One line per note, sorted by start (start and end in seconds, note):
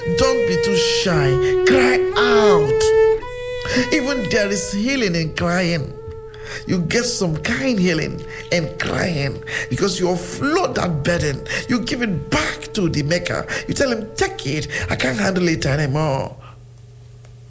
0.00 1.07 A#4
1.08 2.11 F#4
2.11 2.65 G#4
2.65 3.19 A4
3.21 4.81 B4
4.81 16.06 A4